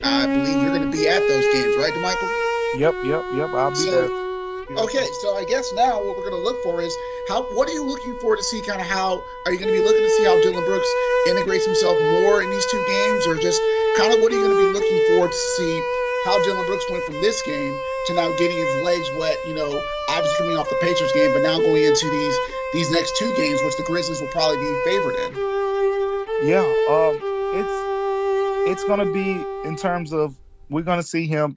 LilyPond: \new Staff \with { instrumentName = "violin" } { \time 4/4 \tempo 4 = 64 cis'4 gis'4 ais'4 fis'4~ | fis'4 b'2.~ | b'2~ b'16 a'4 b'8.~ | b'16 a'4 b'4 a'4 g'8 a'16~ |
a'16 b'2 c''4.~ c''16~ | c''4 d''4 c''4 a'8 b'8 | c''2 b'4 g'4 | a'4 g'2. | }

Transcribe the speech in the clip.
I believe you're going to be at those games, right, DeMichael? Yep, yep, yep. I'll be so, there. Okay, so I guess now what we're going to look for is how. What are you looking for to see? Kind of how are you going to be looking to see how Dillon Brooks integrates himself more in these two games, or just kind of what are you going to be looking for to see how Dillon Brooks went from this game to now getting his legs wet? You know, obviously coming off the Pacers game, but now going into these these next two games, which the Grizzlies will probably be favored in. Yeah, um, it's it's gonna be in terms of we're gonna see him.